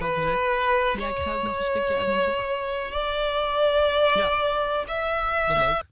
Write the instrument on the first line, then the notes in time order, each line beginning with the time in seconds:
violin
0.00 B4
0.99 C#5
2.91 D5
4.88 E5